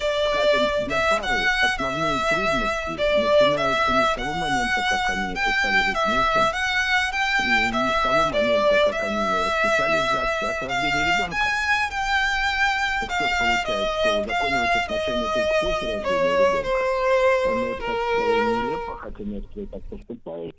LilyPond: \new Staff \with { instrumentName = "violin" } { \time 4/4 \tempo 4 = 101 d''4. e''8 fis''4 e''4~ | e''4 d''4 e''4 fis''4~ | fis''4 g''4 e''4 fis''4 | g''4 e''4 d''4 e''4~ |
e''2 f''4 gis''4 | g''2 f''4 dis''4 | f''4 dis''2 cis''4 | c''2 ais'2 | }